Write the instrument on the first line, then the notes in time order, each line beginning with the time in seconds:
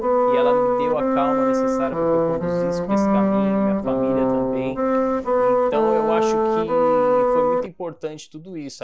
bassoon
0.00 B3
0.96 C4
1.91 E3
2.39 F3
2.87 G3
3.82 C3
4.74 C4
5.24 B3
5.71 A3
6.66 B3